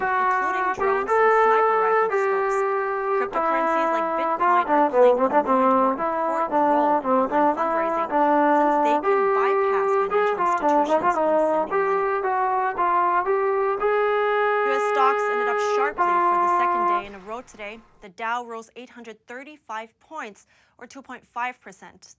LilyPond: \new Staff \with { instrumentName = "trombone" } { \time 4/4 \tempo 4 = 113 fis'4. g'8 a'2 | g'2~ g'16 e'4.~ e'16~ | e'16 f'8 d'8 b8 c'16 d'16 c'4 e'8.~ | e'16 d'4 c'8 d'8 e'4 d'8.~ |
d'4 g'2 gis'8 f'8 | d'8 dis'16 f'16 dis'4 g'4 fis'4 | f'4 g'4 gis'2~ | gis'2 f'2 | }